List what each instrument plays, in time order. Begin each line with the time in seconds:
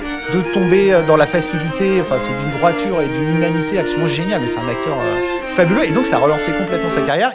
0.00 cello A#3, viola D4, violin A#4 F#5
0.21 viola D#4
0.43 viola F4, violin G#5
0.80 cello D#3, viola D#4, violin G5
1.23 cello D#4
1.47 cello D4
1.67 cello C4, violin C5
1.87 cello A#3
2.05 cello G#3, violin F5
2.50 cello A#3, viola D4, violin A#4
2.91 cello D#3, viola D#4, violin G5
3.73 cello D4, viola F4, violin A#5
4.17 cello D#4, viola D#4
4.40 viola F4
4.58 cello E4, viola G4, violin C5
4.97 cello F4, viola F4, violin A5
5.41 cello C4, viola D#4, violin G5
5.61 viola E4, violin A#4
5.83 cello C#4, violin A4 A5
6.24 viola D4, cello D4, violin F5
6.68 cello A3, viola C#4, violin E5
6.89 violin G4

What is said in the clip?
de tomber euh, dans la facilité enfin c'est d'une droiture et d'une humanité absolument géniale. Mais c'est un acteur euh, fabuleux. Et donc ça a relancé complètement sa carrière.